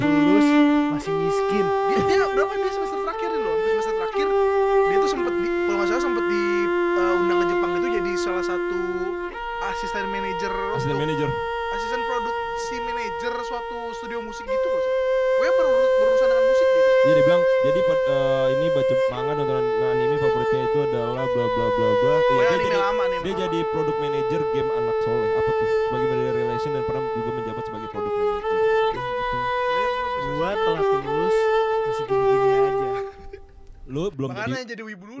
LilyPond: \new Staff \with { instrumentName = "violin" } { \time 4/4 \tempo 4 = 58 d'4 g'2 a'4 | g'4 f'2.~ | f'4 ais'2.~ | ais'2 c''2~ |
c''2~ c''8 a'4.~ | a'8 b'2 a'4.~ | a'2. gis'8 a'8 | b'4. a'16 g'16 a'4 g'4 | }